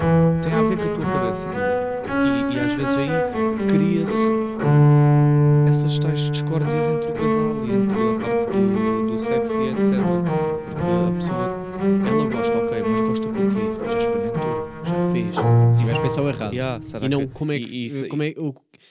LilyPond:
\new Staff \with { instrumentName = "double bass" } { \time 4/4 \tempo 4 = 117 e4 a8 gis8 fis4 b4 | cis'4 d'8 cis'8 b8 a8 g4 | a4 d2.~ | d4 ais4 a4 g8 a8 |
ais8 g8 a4 ais8 a8 g8 f8 | dis4 f4 fis4 g8 a8 | ais4 a4 g8 a8 ais4 | dis4 f4 ais,4 dis4 | }